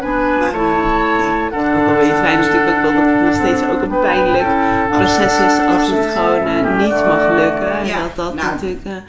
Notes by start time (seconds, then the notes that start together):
0.00 B3 D4 B4 G#5
0.51 A3 E4 C#5 A5
1.49 D3 D4 A4 F#5
2.92 D4
3.38 C4
3.88 B3 B4 G5
4.38 C#4 E4 A4
4.87 D4 F#5
5.89 A3 E5
6.15 B3
6.38 A2 C#4
6.62 G4
6.78 D5
6.89 D3 A3 F#4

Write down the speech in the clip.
maar eh, ja, Ook al weten wij natuurlijk ook wel dat het nog steeds ook een pijnlijk proces absoluut, is als absoluut. het gewoon eh, niet mag lukken. En Ja, dat dat nou, natuurlijk eh,